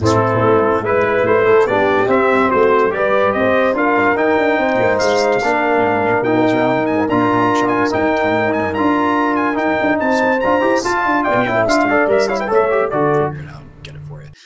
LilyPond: <<
  \new Staff \with { instrumentName = "trumpet" } { \time 4/4 \tempo 4 = 144 a'2 b'4 c''4 | d''4 e''4 c''4 d''4 | dis''4 f''4 g''2 | f''2. g''4~ |
g''8 gis''8 ais''4. gis''8 g''4~ | g''8 gis''8 ais''4. gis''8 g''4 | a''4 ais''4 a''4 g''4 | f''4 e''8 f''16 g''16 e''4 d''4 | }
  \new Staff \with { instrumentName = "horn" } { \time 4/4 e'2 b'4. a'8 | g'2 fis'4 b'4 | c''4 ais'2 c''4~ | c''4 ais'2.~ |
ais'1~ | ais'1 | c''2 f''4 d''8 e''8~ | e''8 d''4 cis''16 b'16 cis''4 a'4 | }
  \new Staff \with { instrumentName = "trombone" } { \time 4/4 c'2 e'2 | d'4 c'2 g'4~ | g'4 f'4 dis'2~ | dis'4 d'2 dis'4~ |
dis'4 f'2 dis'4~ | dis'4 f'2 dis'4~ | dis'4 f'8 g'8 f'4. e'8 | f'8 a'8 ais'8 e'8 a'8 g'8 fis'4 | }
  \new Staff \with { instrumentName = "tuba" } { \time 4/4 a,4 a4 gis4 a4 | b4 c'4 a4 g4 | c'4 d'4 dis'8 d'8 c'8 ais8 | gis4 ais2 dis'4~ |
dis'4 d'2 dis'4~ | dis'4 d'2 dis'8 d'8 | c'4 d'8 e'8 f'8 d'8 b8 cis'8 | d'4 g4 a4 d4 | }
>>